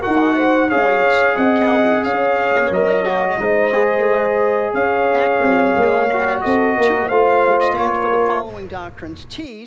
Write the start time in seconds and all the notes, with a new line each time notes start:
0.00 F#4 A#4 F#5
0.06 D#4
0.35 C5
0.68 C#4 G#4 C#5 F5
1.36 C4 D#5 F#5
2.03 C#4 C#5 F5
2.70 F#3 A#4 D#5
3.04 F#4
3.38 G#3 D#4 C5
3.72 G#4
4.73 C#4 C#5 F5
5.41 C4
5.75 A#3
6.12 F#4
6.41 C4 A4 D#5
6.77 A#3 A#4
7.07 A3 F4 C5 F5
7.59 D#5
7.76 A#3 A#4 C#5